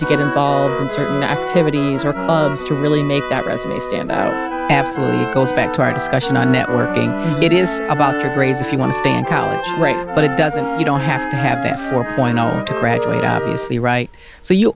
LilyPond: <<
  \new Staff \with { instrumentName = "flute" } { \time 4/4 \tempo 4 = 140 b'8 cis''8 dis''4 e''4 fis''4 | e''2 dis''2~ | dis''4. e''8 fis''8 g''4 fis''8~ | fis''4. e''4 fis''8 e''8 d''8~ |
d''8 e''2 fis''4.~ | fis''8 a''4 g''4 a''4 f''8~ | f''4. gis''4 f''4 dis''8~ | dis''8 cis''8 dis''4 d''4 dis''4 | }
  \new Staff \with { instrumentName = "oboe" } { \time 4/4 fis'4 b'2.~ | b'8 ais'16 gis'16 ais'4 b'2~ | b'4. a'4 b'4 c''8~ | c''8 b'8 a'8 g'4 fis'4.~ |
fis'8 b'4 a'2~ a'8~ | a'8 d''4 c''2 a'8~ | a'8 ais'4 gis'2 g'8 | gis'8 ais'4 c''8 ais'2 | }
  \new Staff \with { instrumentName = "clarinet" } { \time 4/4 dis'8 e'8 fis'4 gis'4 fis'4 | gis'8 e'8 cis'8 fis'2~ fis'8~ | fis'4. e'2~ e'8~ | e'8 dis'4 b4 cis'4 d'8~ |
d'4. cis'4 d'4. | e'8 fis'4 g'4 f'4 c'8~ | c'8 cis'4 dis'4. cis'16 c'16 cis'8 | dis'4. g'8 gis'4 g'4 | }
  \new Staff \with { instrumentName = "bassoon" } { \time 4/4 b,4 b8 ais8 gis8 fis8 e8 dis8 | cis4 fis4 b,2~ | b,8 b4 c'4 b4 a8~ | a8 b4 e4 ais4 b8 |
fis8 g8 e8 a4 d4.~ | d4. e4 f4.~ | f8 ais4 c'4 cis'4. | gis4 g8 a8 ais4 dis4 | }
>>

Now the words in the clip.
to get involved in certain activities or clubs to really make that resume stand out. Absolutely. It goes back to our discussion on networking. Mm-hmm. It is about your grades if you want to stay in college. Right. But it doesn't, you don't have to have that 4.0 to graduate, obviously, right? So you